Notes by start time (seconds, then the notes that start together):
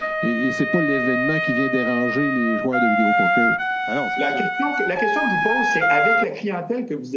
0.00 D#5
2.72 F5
3.58 F#5
4.95 G#5
5.80 F5